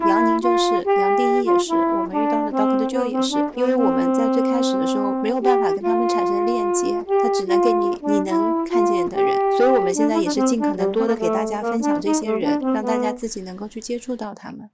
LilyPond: \new Staff \with { instrumentName = "saxophone" } { \time 4/4 \tempo 4 = 145 e'4 f'4 g'4. f'8 | e'4 d'4 c'4 b8 c'8 | d'8 b8 c'2.~ | c'4 g'4 f'2~ |
f'4 g'4 f'4~ f'16 d'8. | e'4 f'4 g'2 | d'8 e'16 d'16 c'8 d'8 g8 c'16 ais16 a4 | ais8 d'8 dis'8 a8 d'8 c'8 b4 | }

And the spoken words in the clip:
杨宁就是，杨定一也是，我们遇到的 Doctor Joe 也是，因为我们在最开始的时候没有办法跟他们产生链接，他只能给你你能看见的人，所以我们现在也是尽可能多的给大家分享这些人，让大家自己能够去接触到他们。